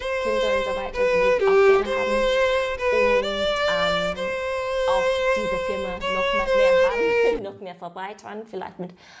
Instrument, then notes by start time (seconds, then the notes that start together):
violin
0.00 C5
0.93 B4
1.39 G4
1.85 C5
2.78 B4
3.22 D5
4.15 C5
6.00 C#5
6.46 C5
6.89 A#4